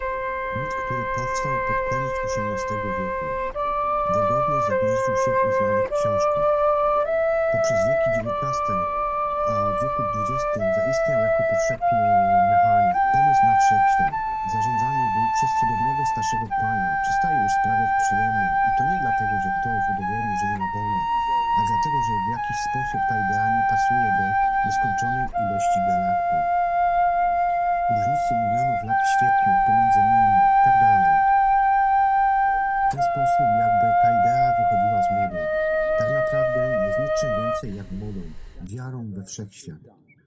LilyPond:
\new Staff \with { instrumentName = "flute" } { \time 4/4 \tempo 4 = 51 c''2. d''4 | c''4 d''4 e''4 d''4~ | d''4 e''4 f''4 g''4 | a''2 g''2~ |
g''4 gis''8 ais''4. gis''8 g''8~ | g''4. f''2~ f''8~ | f''8 g''2.~ g''8 | f''2 dis''2 | }